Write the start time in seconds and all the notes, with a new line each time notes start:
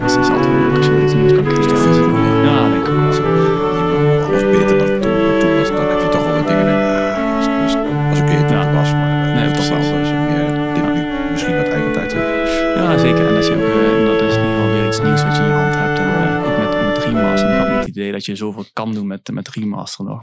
0.00 B2 B3 D4 F#4
0.35 C#3 E4
0.70 D3 F#4
1.07 F#3
1.42 B3 E4 G#4
1.79 E3
2.10 A2 C#4 A4
2.85 D3 D4 F#4
3.22 E3 G4
3.57 F#3 A4
3.94 D3
4.26 G3 G4 B4
5.00 E4 A4 C#5
5.69 F#3 D4 D5
6.43 G3 B4 E5
7.15 A3 C#4 A4
7.82 D3 D4 F#5
10.73 D4
11.08 C#4
11.41 B3 B4
11.75 A3
12.12 G#3 E4 E5
12.86 E3 G#4 D5
13.56 A3 A4 C#5
14.29 A2
14.99 D3 D4 F#5
16.09 E3
16.40 F#3 D5
17.13 G3 B4 E5
17.49 C4
17.68 B3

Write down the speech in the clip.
Dus het is altijd wel leuk als je weer iets nieuws kan creëren. toch veel Want ze- cooler? Ja, denk ik ook wel. Dat is nieuw, alles beter dan toen. Want toen was, dan heb je toch wel wat dingen. Denk, je, ah, dit was, dit was, was oké toen Ja. het er was, maar uh, Nee, wil toch wel anders en meer. En dit Ja. nu misschien wat eigen tijd. hè. Ja, zeker. En dat je ook, eh, en dan is het in ieder geval weer iets nieuws wat je in je hand hebt. En eh, ook met, met remaster. Ik had niet het idee dat je zoveel kan doen met, met remaster nog.